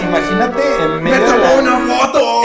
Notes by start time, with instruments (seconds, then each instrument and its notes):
0.00 bassoon D4, viola F#4, oboe D5 F#5
0.25 viola A4
0.50 bassoon A#3, viola G4, oboe C#5 E5
0.99 bassoon B3, viola F#4, oboe B4 D5
1.48 bassoon C#4, viola E4, oboe A#4 C#5